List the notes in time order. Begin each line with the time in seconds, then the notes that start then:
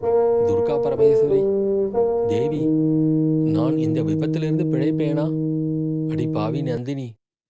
0.01 A#3
0.96 A3
1.28 G3
1.93 A#3
2.55 D#3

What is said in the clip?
துர்கா பரமேஸ்வரி தேவி நான் இந்த விபத்திலிருந்து பிழைப்பேனா? அடி பாவி நந்தினி